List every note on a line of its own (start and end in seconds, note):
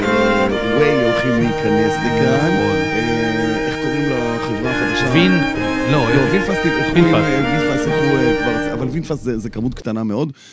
0.00 0.47 A3
0.00 0.50 C4
0.00 0.46 C5
0.00 0.48 F5
0.47 1.40 A#3
0.47 1.42 F4
0.47 5.59 A#4
0.47 1.40 D5
1.40 4.17 D#3
1.40 4.65 D#4
1.40 4.63 G5
4.17 4.63 D#4
4.63 5.09 D4
4.63 5.10 F4
4.63 5.09 G#5
5.09 5.55 C#4
5.09 6.02 D#4
5.09 5.54 G5
5.54 6.01 C4
5.54 6.03 C5
5.54 6.47 G#5
6.01 6.47 D4
6.01 6.48 F4
6.01 6.95 A#4
6.47 6.93 D#4
6.47 7.42 D#4
6.47 6.94 G5
6.93 7.39 G#3
6.93 7.42 C5
6.93 7.86 F5
7.41 7.87 A#3
7.41 7.88 D4
7.41 8.82 A#4
7.87 8.79 D#3
7.87 8.35 D#4
7.87 8.80 G5
8.35 8.81 D4